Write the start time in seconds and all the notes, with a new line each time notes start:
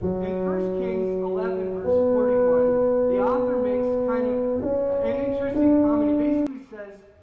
0.01 F#3
1.84 B3
4.62 C#4
5.55 D4